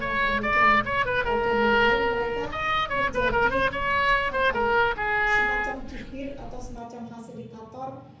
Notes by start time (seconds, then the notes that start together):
0.00 C#5
0.42 D5
0.85 C#5
1.05 B4
1.24 A#4
2.51 D#5
2.89 C#5
3.14 B4
3.32 A#4
3.50 C5
3.72 C#5
4.32 C5
4.53 A#4
4.96 G#4